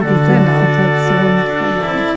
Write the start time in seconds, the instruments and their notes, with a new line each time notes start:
0.00 double bass D3, cello F#4, trumpet A4, clarinet D5
1.45 double bass D4
1.81 double bass C4, cello E4